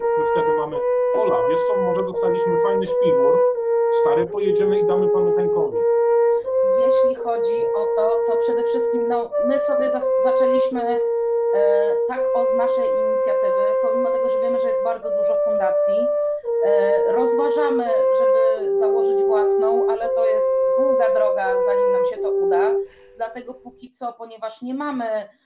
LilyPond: \new Staff \with { instrumentName = "horn" } { \time 4/4 \tempo 4 = 84 ais'4 b'2 ais'4 | b'4 ais'4 gis'2 | ais'4 c''4 ais'2~ | ais'4 d''4 c''4 ais'4~ |
ais'4 c''2.~ | c''4 d''2 ais'4~ | ais'4 c''4 g'2 | c''2 b'4 g'4 | }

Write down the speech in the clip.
My wtedy mamy, Ola, wiesz co, może dostaliśmy fajny śpiwór, Stary pojedziemy i damy panu Henkowi. Jeśli chodzi o to, to przede wszystkim no, my sobie za, zaczęliśmy e, tak o z naszej inicjatywy, pomimo tego, że wiemy, że jest bardzo dużo fundacji, e, rozważamy, żeby założyć własną, ale to jest długa droga, zanim nam się to uda. Dlatego póki co, ponieważ nie mamy